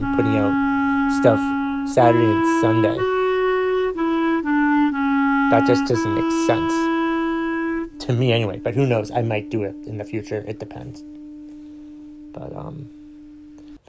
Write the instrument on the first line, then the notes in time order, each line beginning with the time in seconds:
clarinet
0.00 C#4
1.97 E4
2.95 F#4
3.94 E4
4.42 D4
4.91 C#4
5.91 E4
7.86 D4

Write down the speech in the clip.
in putting out stuff Saturday and Sunday. That just doesn't make sense to me anyway. But who knows? I might do it in the future. It depends. But um, if